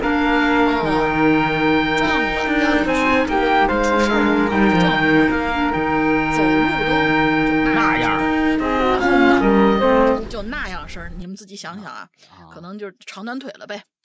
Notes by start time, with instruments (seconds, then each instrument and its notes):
0.00 cello A#3, clarinet D4, flute A#4, oboe F5
0.81 cello D#3, clarinet D#4, oboe G5
2.07 cello D#4
2.46 cello D4
2.85 cello C4, flute C5, oboe G#5
3.27 cello A#3, flute G4, oboe G5
3.67 cello G#3, flute C5, oboe F5
4.10 clarinet D4, flute A#4
4.48 cello G3, clarinet D#4, oboe G5
4.72 cello F3
4.88 cello D#3
5.30 cello A#3, oboe F5
5.52 clarinet D4
5.71 cello D#3, clarinet D#4, oboe G5
8.19 cello D#4
8.59 cello C4, flute G#4, oboe D#5
8.79 flute F#4
8.99 clarinet C#4, cello C#4, flute F4, oboe F5
9.40 cello G3, flute A#4, oboe D#5
9.78 cello A3, clarinet C4, flute C5